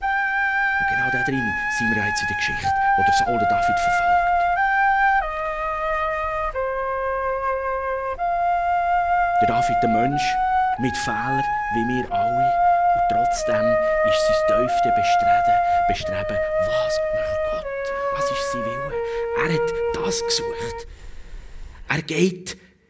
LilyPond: \new Staff \with { instrumentName = "flute" } { \time 4/4 \tempo 4 = 92 g''2 gis''2 | g''4 f''2 g''4 | dis''2 c''2~ | c''8 f''2. fis''8~ |
fis''8 gis''2 f''4.~ | f''8 dis''2 f''4.~ | f''8 dis''2~ dis''8 cis''4~ | cis''4 ais'2. | }